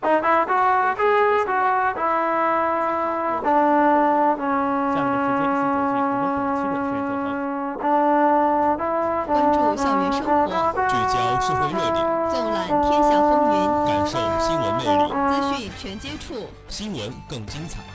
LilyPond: \new Staff \with { instrumentName = "trombone" } { \time 4/4 \tempo 4 = 123 dis'8 e'8 fis'4 gis'4 fis'4 | e'2. d'4~ | d'4 cis'2.~ | cis'1 |
d'2 e'4 d'4 | cis'4 d'8 e'8 fis'2 | e'2 d'2~ | d'4 e'4. d'8 cis'4 | }